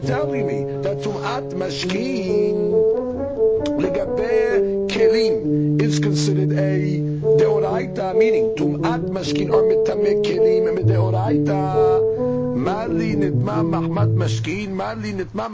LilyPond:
\new Staff \with { instrumentName = "tuba" } { \time 4/4 \tempo 4 = 133 cis1 | fis4 gis4 a8 b8 cis'8 a8 | d'8 cis'8 b8 a8 g4 a4 | d1 |
a4 fis4 a4 d8 e8 | fis8 d8 a4 gis4 a4 | a,4 d4 a4 b4 | fis8 e8 d8 b,8 e4 a,4 | }